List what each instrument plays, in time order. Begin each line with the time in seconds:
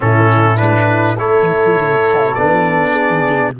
0.00 tuba A2, trombone C#4, horn E4, trumpet A4
0.57 trombone D4, trumpet B4
1.18 tuba A3, trombone E4, horn A4, trumpet C#5
2.34 tuba B3, trombone D4, trumpet D5
2.92 horn G#4